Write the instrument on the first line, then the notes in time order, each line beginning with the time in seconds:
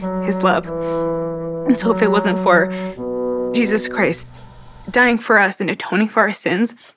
bassoon
0.00 F#3
0.64 E3
1.80 F#3
2.94 B2